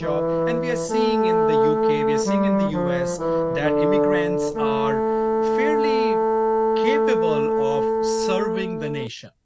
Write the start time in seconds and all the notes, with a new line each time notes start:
0.00 E3
0.88 A3
2.24 G3
2.72 F3
3.17 E3
3.60 D3
4.53 A3